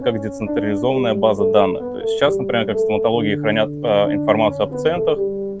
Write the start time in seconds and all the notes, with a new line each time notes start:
0.00 C#4
0.45 D4
0.90 G3
1.37 A3
1.79 B3
1.99 A3
2.26 G3
2.72 A3
3.14 D3
4.03 D4
4.48 C#4
4.71 B3
4.95 A3
5.15 G3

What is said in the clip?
как децентрализованная база данных. То есть сейчас, например, как стоматологии хранят э, информацию о пациентах,